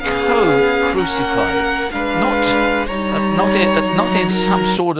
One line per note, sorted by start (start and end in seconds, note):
0.00 0.94 B3
0.00 1.91 C#4
0.00 0.96 G#4
0.00 0.95 F5
0.94 1.89 A#3
0.94 1.91 A#4
0.94 1.91 F#5
1.91 2.88 G#3
1.91 2.87 D4
1.91 2.86 B4
1.91 2.86 F5
2.86 3.83 G3
2.86 4.78 D#4
2.86 4.29 C#5
2.86 4.78 A#5
3.83 4.78 F#3
4.31 4.78 A#4